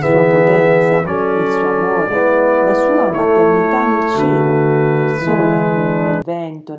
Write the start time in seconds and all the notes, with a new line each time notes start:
0.00 E3 B3 G#4 E5
1.05 F#3 C#4 A4 D5
2.08 G#3 B3 E4
3.13 A3 C#5
4.13 D3 F#4 B4
5.18 E3 G#3 E4
5.74 D4